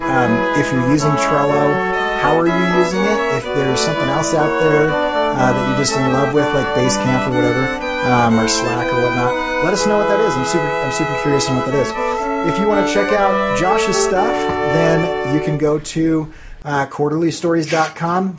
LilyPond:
<<
  \new Staff \with { instrumentName = "violin" } { \time 4/4 \tempo 4 = 123 b'2 cis''2 | dis''4 e''4 fis''8 e''8 d''4~ | d''4 cis''4 d''4 e''4~ | e''4 d''4. e''8 fis''4 |
g''4 fis''8 g''16 a''16 g''4 fis''4 | e''1~ | e''2 fis''4 e''4~ | e''4 d''2. | }
  \new Staff \with { instrumentName = "oboe" } { \time 4/4 gis'2 e'4 a'4~ | a'4 gis'4 cis''4 b'4~ | b'4 fis'2 b'4 | a'8 g'8 fis'4 b'4 a'4 |
b'4 c''4 b'2~ | b'1 | cis''8 d''8 e''4. d''4. | cis''4 a'2. | }
  \new Staff \with { instrumentName = "saxophone" } { \time 4/4 e'2 cis'4 fis'4~ | fis'4 e'8 d'8 cis'4 fis'4 | e'2 d'2 | cis'4 d'2.~ |
d'4 e'2 dis'4 | gis'1 | a'2~ a'8 b'16 c''16 b'4 | a'8 g'8 fis'2. | }
  \new Staff \with { instrumentName = "bassoon" } { \time 4/4 e8 fis8 gis8 e8 a8 gis8 a8 fis8 | gis8 b8 cis'8 b8 ais4 b8 a8 | gis4 ais4 b8 a8 g4 | a4 d4 g4 d'8 c'8 |
b4 a4 b2 | e2. e'4 | a8 b8 cis'4 d'4 g4 | a4 d2. | }
>>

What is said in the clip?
Um, if you're using Trello, how are you using it? If there's something else out there uh, that you're just in love with, like Basecamp or whatever, um, or Slack or whatnot, let us know what that is. I'm super I'm super curious on what that is. If you want to check out Josh's stuff, then you can go to uh, quarterlystories.com.